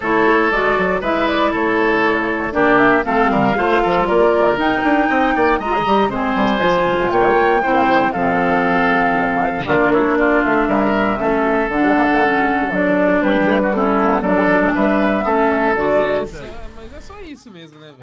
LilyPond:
<<
  \new Staff \with { instrumentName = "flute" } { \time 4/4 \tempo 4 = 118 cis''4 d''4 e''8 d''8 cis''4~ | cis''4 d''8 e''8 f''2 | d''4 g''2 ais''4 | gis''2 g''2 |
f''2. d''8 cis''8 | d''8 e''2~ e''8 fis''4~ | fis''4 d''4 b'4 a'4 | d''4 e''2 d''4 | }
  \new Staff \with { instrumentName = "oboe" } { \time 4/4 a'2 b'4 a'4~ | a'4 g'4 a'8 ais'8 c''8 a'8 | ais'2 dis''8 d''8 dis''4 | c''2 cis''4 c''4 |
a'2. f'8 e'8 | f'4 ais'4 a'2~ | a'2 g'8. fis'16 e'4 | a'4 b'4 a'2 | }
  \new Staff \with { instrumentName = "clarinet" } { \time 4/4 e'4 fis'4 e'2~ | e'4 d'4 c'4 f'4~ | f'4 dis'2 f'16 gis'16 g'8 | c'4 f'2 e'4 |
c'2. d'4~ | d'2 cis'4 d'4 | cis'4 d'2 cis'4 | d'2 cis'4 fis'4 | }
  \new Staff \with { instrumentName = "bassoon" } { \time 4/4 a4 gis8 fis8 gis4 a4~ | a4 ais4 a8 g8 a8 f8 | ais4 dis'8 d'8 c'8 ais8 gis8 g8 | gis8 g8 f4 ais4 c'4 |
f2. ais4~ | ais8 a8 g4 a4 d4~ | d4 fis4 g2 | fis4 g4 a4 d4 | }
>>